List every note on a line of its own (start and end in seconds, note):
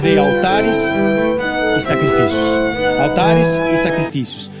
0.00 0.45 G3
0.00 0.24 G4
0.00 0.46 B4
0.00 1.38 G5
0.27 0.47 F4
0.45 0.90 C4
0.45 1.38 E4
0.45 0.91 A4
0.93 1.15 G3
0.93 1.59 B4
1.16 1.37 A3
1.37 1.82 B3
1.37 1.85 D#4
1.37 1.85 F#5
1.59 1.82 A4
1.83 2.06 C4
1.83 2.75 E4
1.83 2.30 G4
1.83 2.29 E5
2.10 2.31 B3
2.29 2.73 A3
2.29 2.73 C5
2.29 3.20 F#5
2.73 3.19 B3
2.73 3.21 D#4
2.73 4.10 B4
3.20 3.65 E3
3.20 4.10 E4
3.20 4.10 G#5
3.65 3.87 E4
3.89 4.10 D#4